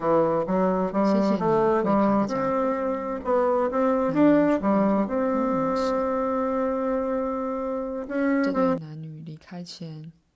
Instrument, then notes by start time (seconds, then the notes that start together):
bassoon
0.00 E3
0.46 F#3
0.92 G3
1.38 A3
1.84 G3
2.27 C4
3.24 B3
3.70 C4
4.13 D4
4.62 G3
5.07 C4
8.08 C#4
8.53 C4